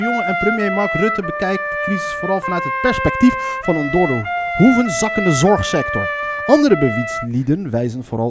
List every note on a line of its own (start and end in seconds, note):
0.00 0.58 F5
0.58 1.19 E5
1.22 2.42 D5
2.42 3.63 C5
3.63 4.23 E5
4.24 4.85 F5
4.85 5.45 E5
5.45 6.67 D5
6.68 7.29 E5